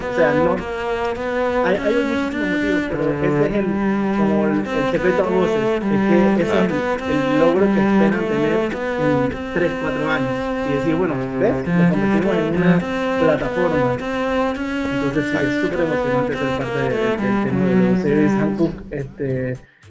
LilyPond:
\new Staff \with { instrumentName = "cello" } { \time 4/4 \tempo 4 = 103 b4 ais4 b4 cis'4 | d'4 d4 g2 | c'8 b8 a4 g4 a8 b8 | c'4 g4 a4 b4 |
c'2. c4 | f8 g8 a8 f8 c'4 b4 | c'4 cis'4 d'4 b4 | c'8 ais8 a8 g8 fis4 g4 | }